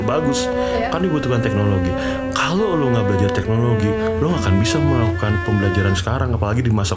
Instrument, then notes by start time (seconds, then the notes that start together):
cello
0.00 B3
0.85 C4
2.58 B3
3.44 A3
4.33 E4
5.14 F4